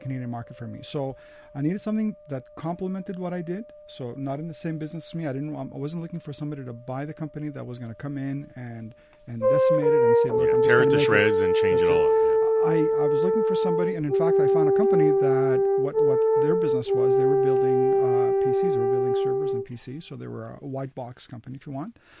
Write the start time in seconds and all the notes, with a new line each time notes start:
0.00 D5
9.40 C5
9.82 A#4
10.30 A4
14.08 G4
15.92 A4
16.85 G4